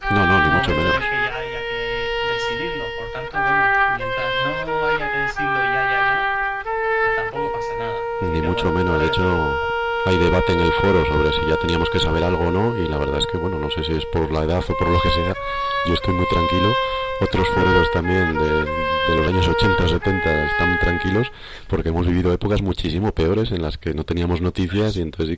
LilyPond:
\new Staff \with { instrumentName = "oboe" } { \time 4/4 \tempo 4 = 90 g'4 c''8 gis'8 ais'2~ | ais'4 g'4 c''4 ais'8 gis'8 | g'2 a'4 ais'4~ | ais'1~ |
ais'1~ | ais'2 c''4 cis''4 | c''2 ais'4 gis'8 ais'8 | c''4 ais'4 gis'2 | }